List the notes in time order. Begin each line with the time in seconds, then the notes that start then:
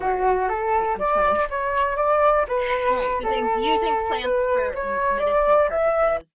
0.00 F#4
0.48 A4
0.98 D5
1.49 C#5
1.96 D5
2.48 B4
3.22 A4
4.22 B4
4.74 C#5
5.19 D5
5.70 E5